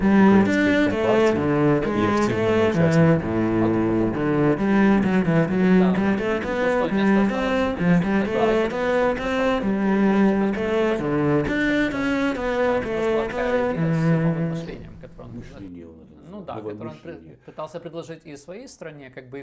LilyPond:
\new Staff \with { instrumentName = "cello" } { \time 4/4 \tempo 4 = 131 g4 d'4 a4 d4 | gis4 a4 e4 a,4~ | a,4 d4 g4 fis8 e8 | fis4 g8 a8 b4 g4 |
c'4 f8 g8 a4 b4 | c'4 g2 a4 | d4 d'4 cis'4 b4 | a4 b4 e2 | }